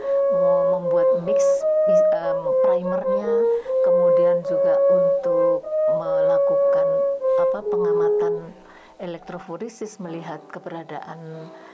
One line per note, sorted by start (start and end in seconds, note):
0.00 0.80 C#5
0.82 1.22 C5
1.23 1.60 C#5
1.60 2.20 D#5
2.21 2.41 C#5
2.43 2.82 C5
2.82 3.02 C#5
3.02 3.22 C5
3.23 3.63 A#4
3.65 4.42 C5
4.42 5.22 C#5
5.22 5.62 C5
5.63 6.02 D#5
6.02 7.20 C#5
7.20 7.60 C5
7.62 8.42 G#4